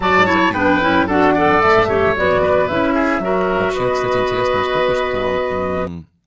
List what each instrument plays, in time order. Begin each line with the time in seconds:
0.00 bassoon F#3, clarinet F#4, oboe D5, flute A5
0.25 clarinet E4, oboe C#5
0.52 bassoon B3, clarinet D4, oboe B4, flute G5
0.81 bassoon C#4, clarinet E4
1.06 bassoon D4, clarinet F#4, oboe A4, flute F#5
1.34 clarinet A4, oboe D5
1.61 bassoon A3, flute E5
1.88 clarinet G4, oboe C#5
2.16 bassoon B3, clarinet F#4, flute D5
2.41 oboe B4
2.67 bassoon C#4, clarinet E4, flute E5
2.94 oboe G#4
3.19 bassoon F#3, clarinet F#4, oboe A#4
3.72 bassoon B3, oboe B4, flute D#5